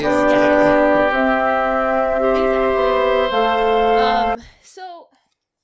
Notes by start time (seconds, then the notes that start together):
0.00 B3 D4 G4 D5
1.10 C4 E5
2.19 G4 C5
2.74 B3
3.30 A3 A4 F5